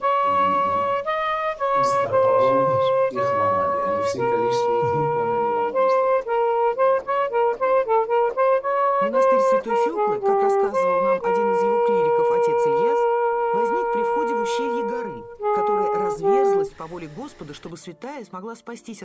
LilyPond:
\new Staff \with { instrumentName = "saxophone" } { \time 4/4 \tempo 4 = 115 cis''2 dis''4 cis''4 | c''2 cis''2 | ais'2. c''4 | ais'4 c''8 cis''8 ais'8 c''8 a'8 ais'8 |
c''8 cis''4 c''4 ais'8 gis'8 g'8~ | g'8 c''4 ais'2~ ais'8~ | ais'1~ | ais'4. gis'4. g'4 | }